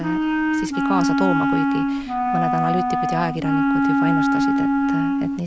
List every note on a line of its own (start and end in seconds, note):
0.00 0.67 D#4
0.69 2.03 C#4
2.05 3.39 B3
3.39 5.40 C#4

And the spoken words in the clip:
see siiski kaasa tooma, kuigi mõned analüütikud ja ajakirjanikud juba ennustasid, et, et nii